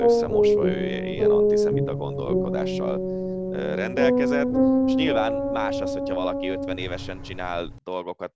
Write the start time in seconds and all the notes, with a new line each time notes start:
0.00 A#3
0.31 G#3
0.61 F#3
1.18 G#3
1.71 C#3
2.28 F#3
3.96 B3
4.53 C4
5.06 C#4